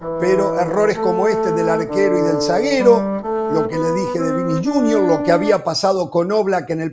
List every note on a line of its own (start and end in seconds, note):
0.00 0.92 E3
0.94 1.86 A3
1.87 2.78 D3
2.78 3.22 G3
3.22 3.68 A3
3.70 4.16 B3
4.16 4.62 C4
4.64 5.55 D4